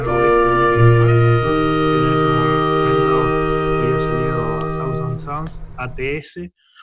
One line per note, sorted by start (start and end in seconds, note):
0.00 1.42 F4
0.00 5.11 A#4
0.00 1.06 D5
0.08 0.74 A#3
0.74 1.42 A#2
1.06 5.15 D#5
1.42 5.17 D#3
1.42 5.17 G4